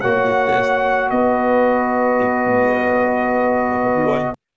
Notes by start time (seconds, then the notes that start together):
0.00 A#3 F#4 C#5 F#5
1.09 B3 B4 D#5